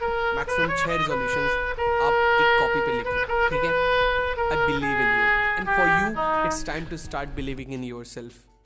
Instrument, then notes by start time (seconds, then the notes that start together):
oboe
0.00 A#4
0.47 B4
0.67 C#5
0.87 D#5
1.09 B4
1.77 A#4
3.04 B4
3.28 A#4
3.50 B4
4.36 A#4
4.81 G#4
5.65 G4
6.14 D#4